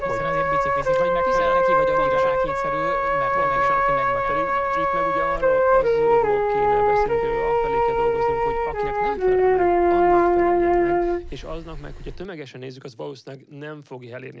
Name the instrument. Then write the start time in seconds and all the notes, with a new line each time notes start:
flute
0.00 C#5
0.84 C5
2.47 C#5
5.41 C5
5.83 A#4
6.23 G#4
7.08 A#4
8.73 G#4
9.17 F#4
9.58 F4